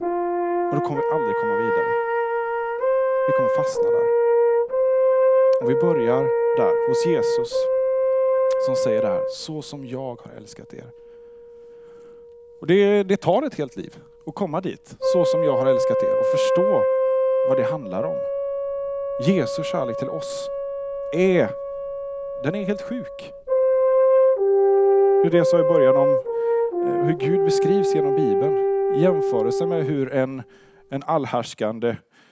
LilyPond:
\new Staff \with { instrumentName = "horn" } { \time 4/4 \tempo 4 = 64 f'4 ais'2 c''4 | ais'4 c''4 ais'2 | c''2 ais'2~ | ais'1 |
c''2. cis''4~ | cis''1~ | cis''4 c''4 g'4 c''4 | ais'8 f'8 g'2. | }